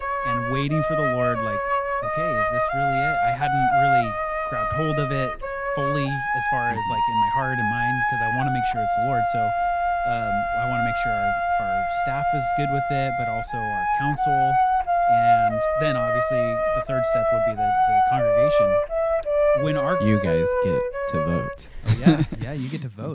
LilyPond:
\new Staff \with { instrumentName = "flute" } { \time 4/4 \tempo 4 = 89 cis''4 dis''4 cis''4 dis''4 | f''4 fis''8 f''8 dis''2 | cis''4 gis''4 ais''4 gis''4~ | gis''8 fis''8 f''2.~ |
f''1 | gis''4 fis''4 f''4 dis''4~ | dis''4 e''4 fis''4 d''4 | e''8 d''8 cis''4 b'4 cis''4 | }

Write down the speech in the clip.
and waiting for the Lord, like, okay, is this really it? I hadn't really grabbed hold of it fully as far as like in my heart and mind because I want to make sure it's the Lord. So um, I want to make sure our, our staff is good with it, but also our council. And then obviously the third step would be the, the congregation. When our you guys get to vote. oh yeah. Yeah you get to vote.